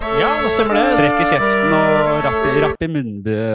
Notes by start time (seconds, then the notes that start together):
0.00 A3 A4 C#5 E5
0.69 D4 D5 F5
1.37 G3 A#4 E5
2.04 A3 A4 C#5
2.41 G4